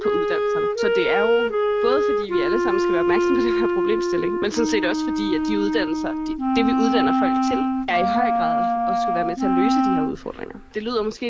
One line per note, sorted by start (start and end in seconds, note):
0.00 0.75 G#4
0.75 1.49 A#4
1.49 2.24 G#4
2.28 4.50 F4
4.50 6.37 D#4
6.37 7.87 C4
7.88 9.36 A#3
9.36 10.11 C4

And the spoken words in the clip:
på uddannelserne. Så det er jo Både fordi vi alle sammen skal være opmærksomme på den her problemstilling, men sådan set også fordi, at de uddannelser, de, det vi uddanner folk til, er i høj grad at skulle være med til at løse de her udfordringer. Det lyder måske